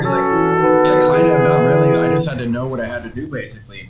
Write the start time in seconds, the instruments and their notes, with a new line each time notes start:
0.00 tuba F#3, trombone C#4, horn F#4, trumpet A4
0.31 tuba E3
0.58 tuba D#3, trombone B3
1.12 tuba E3, horn E4, trumpet G#4